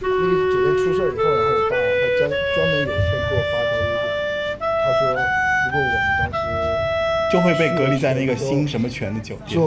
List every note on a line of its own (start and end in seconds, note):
0.01 1.16 F#4
1.16 1.71 A4
1.71 2.28 B4
2.30 2.86 C#5
2.86 4.57 D5
4.59 5.15 E5
5.15 5.70 F#5
5.70 6.27 G5
6.31 7.98 E5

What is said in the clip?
那个酒店出事儿以后，然后我爸还专专门有一天给我发条微信，他说如果我们当时就会被隔离在那个新什么泉的酒店就。